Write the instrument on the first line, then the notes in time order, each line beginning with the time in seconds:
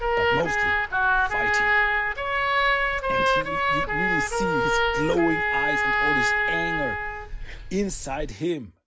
oboe
0.00 A#4
0.44 G#4
0.91 F#4
1.29 G#4
2.16 C#5
3.02 C5
3.44 C#5
3.87 G#4
4.31 A#4
5.16 G#4